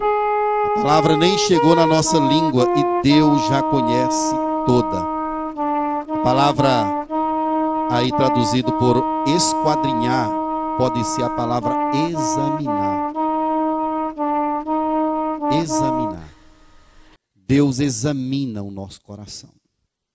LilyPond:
\new Staff \with { instrumentName = "saxophone" } { \time 4/4 \tempo 4 = 119 gis'2. ais'4 | dis'4 f'4 dis'2~ | dis'2. d'4 | dis'4 d'4 dis'2 |
d'4 dis'2.~ | dis'2. d'4 | dis'4 d'4 dis'2 | d'4 dis'4. d'8 dis'4 | }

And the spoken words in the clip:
A palavra nem chegou na nossa língua e Deus já conhece toda. A palavra aí traduzido por esquadrinhar pode ser a palavra examinar. Examinar. Deus examina o nosso coração.